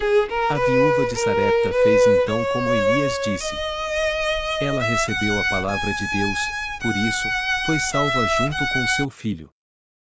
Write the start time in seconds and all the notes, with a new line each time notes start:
0.00 G#4
0.29 A#4
0.55 B4
1.14 A#4
1.71 B4
2.27 C#5
3.40 D#5
4.80 E5
5.07 F#5
5.68 G#5
6.80 F#5
7.92 E5
8.51 F#5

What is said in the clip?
A viúva de Sarepta fez então como Elias disse. Ela recebeu a palavra de Deus, por isso, foi salva junto com seu filho.